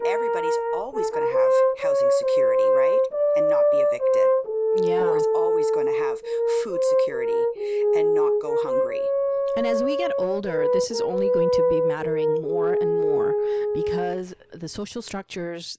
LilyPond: \new Staff \with { instrumentName = "horn" } { \time 4/4 \tempo 4 = 135 ais'2 a'8 ais'8 c''4 | cis''4 c''2 d''4~ | d''4 c''4 a'2~ | a'2 ais'4 c''4 |
ais'4 gis'2 ais'8 c''8 | cis''2.~ cis''8 b'8~ | b'8 ais'8 b'2 ais'4 | gis'1 | }